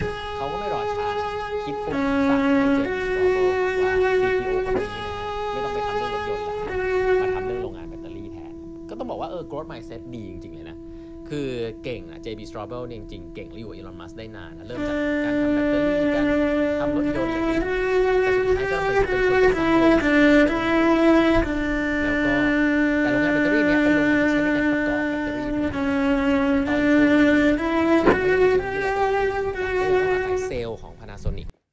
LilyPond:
\new Staff \with { instrumentName = "cello" } { \time 4/4 \tempo 4 = 63 gis'2 cis'4 fis'4~ | fis'4 gis'2 fis'4 | e'1~ | e'2.~ e'8 d'8~ |
d'2 e'8 fis'4 g'8 | fis'8 e'8 d'8 e'4 d'4.~ | d'2. cis'4 | d'4 e'8 fis'8 g'4 fis'4 | }